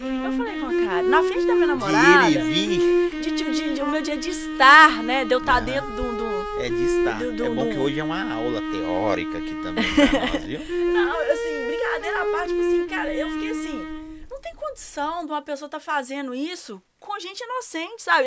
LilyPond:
\new Staff \with { instrumentName = "viola" } { \time 4/4 \tempo 4 = 135 c'4 dis'8 f'8 fis'4 f'4 | g'8 f'8 dis'4 f'4 dis'4~ | dis'8 d'8 dis'2.~ | dis'4 gis'2 f'4 |
dis'1~ | dis'1 | f'4 ais'2 gis'4 | f'4 dis'2. | }